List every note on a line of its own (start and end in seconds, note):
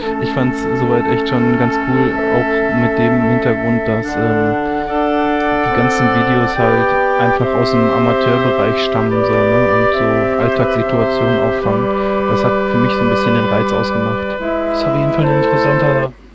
0.00 4.02 A3
0.00 4.01 C#4
0.00 2.11 A4
0.00 4.86 A4
2.13 4.03 E5
4.01 4.89 D3
4.01 4.86 D4
4.01 6.54 F#5
4.86 5.69 D4
4.86 6.55 A4
4.86 7.39 D5
5.69 6.53 C4
6.54 7.38 B3
6.54 14.38 G4
6.54 7.38 G5
7.38 9.07 C4
7.38 9.10 C5
7.38 9.11 E5
9.08 9.93 B3
9.08 10.36 D5
9.08 9.92 D5
9.92 10.77 C4
9.92 11.61 E5
10.39 10.58 C5
10.58 10.78 B4
10.78 11.62 C3
10.78 11.61 C5
11.61 14.37 G3
11.61 15.20 B4
11.61 14.39 D5
14.39 15.23 G#3
14.39 16.06 E4
14.39 15.21 E5
15.21 16.06 A3
15.21 16.06 A4
15.21 16.06 C5